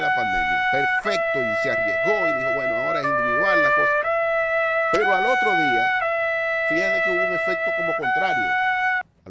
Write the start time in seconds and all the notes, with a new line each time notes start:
0.00 F#5
1.04 E5
3.02 D5
4.03 E5
5.00 F#5
6.01 E5
8.01 F#5